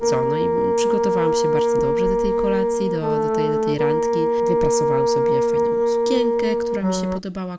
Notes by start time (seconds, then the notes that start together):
0.00 A#3
3.00 A3
3.76 A#3
6.81 F#3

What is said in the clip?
co? No i przygotowałam się bardzo dobrze do tej kolacji, do, do, tej, do tej randki. Wyprasowałam sobie fajną sukienkę, która mi się podobała,